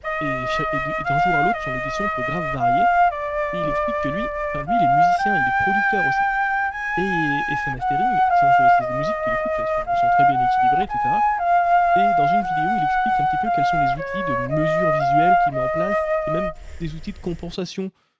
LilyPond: \new Staff \with { instrumentName = "flute" } { \time 4/4 \tempo 4 = 116 dis''2 f''4 dis''4~ | dis''4 f''4 d''2~ | d''4 f''4 g''2~ | g''4 gis''2 fis''4 |
f''4 dis''2 f''4 | fis''4 gis''4 f''2 | fis''2 f''4 cis''4 | dis''4 f''4 dis''2 | }